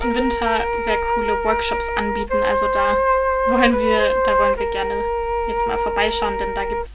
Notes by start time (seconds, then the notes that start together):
0.00 A#4
2.29 C5
3.71 B4
3.98 C5
4.56 A#4